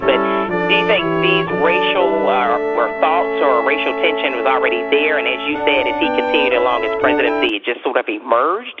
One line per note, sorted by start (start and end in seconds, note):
0.00 0.47 G3
0.00 0.48 C#4
0.00 0.50 E4
0.00 0.50 A4
0.47 0.97 F3
0.47 0.96 D4
0.47 0.99 A4
0.47 0.98 D5
0.96 1.47 E3
0.96 1.45 E4
0.96 1.46 G4
0.96 1.47 C#5
1.46 1.97 F#3
1.46 2.95 D4
1.46 1.95 A4
1.46 1.96 D5
1.96 2.44 G3
1.96 2.42 B4
1.96 5.53 E5
2.42 5.51 A3
2.42 5.99 A4
2.95 5.53 C#4
5.52 5.76 D4
5.52 6.52 D4
5.52 6.02 F#5
5.77 6.01 C#4
6.01 6.50 B3
6.01 6.74 B4
6.01 6.50 G5
6.50 7.00 C#4
6.50 7.01 E4
6.50 6.99 E5
6.74 7.48 A4
7.00 7.24 D4
7.00 7.49 D4
7.00 7.24 F#5
7.24 7.48 E4
7.24 7.49 G5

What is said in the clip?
But do you think these racial uh, or thoughts or racial tension was already there? And as you said, as he continued along his presidency, it just sort of emerged